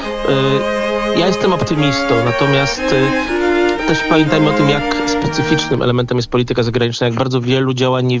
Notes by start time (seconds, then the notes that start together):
0.00 G#3 G#4 C5 D#5
1.75 C#4 C#5 F5
2.25 A#3 A#4 G5
2.76 C4 D#4 C5 G#5
3.26 D4 F4 A#4
3.40 F5
3.77 D#4 G5
4.26 G#3 C5 F5
4.78 A#3 D4 A#4
5.27 D#3 A#3 G5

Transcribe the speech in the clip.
Yy, ja jestem optymistą, natomiast yy, też pamiętajmy o tym, jak specyficznym elementem jest polityka zagraniczna, jak bardzo wielu działań nie